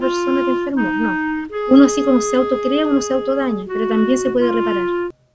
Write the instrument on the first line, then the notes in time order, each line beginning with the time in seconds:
clarinet
0.00 F4
0.74 D#4
1.49 G#4
3.66 F#4
4.37 F4